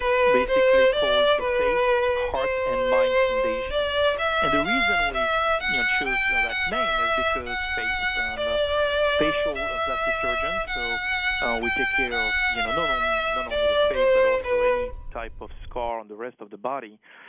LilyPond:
\new Staff \with { instrumentName = "violin" } { \time 4/4 \tempo 4 = 129 b'4 c''4 d''4 b'4~ | b'4 c''2. | d''4 e''4 f''4 e''4 | fis''4 g''4 fis''8 e''4. |
fis''2 d''2~ | d''8 e''2~ e''8 fis''4~ | fis''4 g''4 fis''4 f''16 e''8.~ | e''4 d''4 c''4 b'4 | }